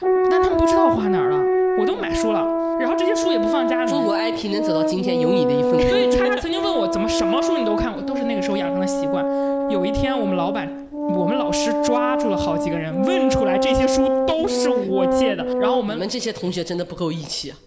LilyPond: \new Staff \with { instrumentName = "horn" } { \time 4/4 \tempo 4 = 121 fis'4 e'4 fis'2 | e'1~ | e'4 dis'4 b2~ | b4 e'2. |
cis'1~ | cis'2 d'2~ | d'2 c'2~ | c'4 b4 c'4 b4 | }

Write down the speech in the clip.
但他们不知道花哪儿了，我都买书了，然后这些书也不放家里面。中国 IP 能走到今天，有你的一份。所 以叉叉曾经问我怎么什么书你都看过，都是那个时候养成的习惯。有一天，我们老板。我们老师抓住了好几个人，问出来这些书都是我借的，然后我们你们这些同学真的不够义气啊！